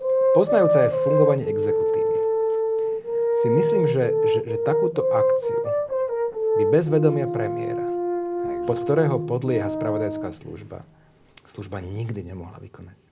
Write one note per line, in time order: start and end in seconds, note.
0.00 0.46 C5
0.46 0.91 D5
0.91 1.38 C5
1.43 3.03 A4
3.03 3.98 A#4
3.98 4.46 A4
4.46 4.93 A#4
4.95 5.42 C5
5.42 5.64 A#4
5.64 5.88 D5
5.89 6.09 C5
6.09 6.32 A#4
6.32 6.80 A4
6.85 9.42 F4
9.42 10.36 D#4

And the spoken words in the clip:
poznajúca aj fungovanie exekutívy, si myslím, že, že, že takúto akciu by bez vedomia premiéra, pod ktorého podlieha spravodajská služba, služba nikdy nemohla vykonať.